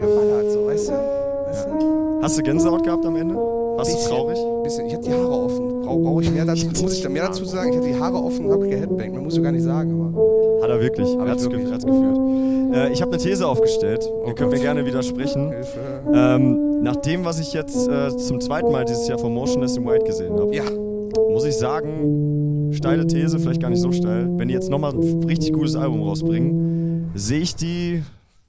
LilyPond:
\new Staff \with { instrumentName = "tuba" } { \time 4/4 \tempo 4 = 71 gis4 cis'4 dis'4 e'4 | ais2 b4 e4 | fis4 b4 g8 fis8 e4 | a4 b4 c'4 b4 |
a4 b4 cis'4 d'4 | cis'4 b4 ais4 b8 a8 | gis4 a4 d4 e4 | f4 fis8 e8 dis4 e4 | }